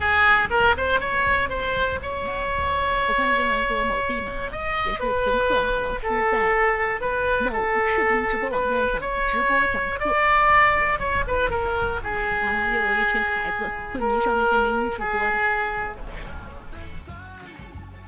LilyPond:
\new Staff \with { instrumentName = "oboe" } { \time 4/4 \tempo 4 = 120 gis'4 ais'8 c''8 cis''4 c''4 | cis''1~ | cis''4 dis''4 b'2 | a'2 b'4 a'4~ |
a'4 b'4 cis''2 | d''2 cis''8 b'8 ais'4 | gis'1 | ais'2 gis'2 | }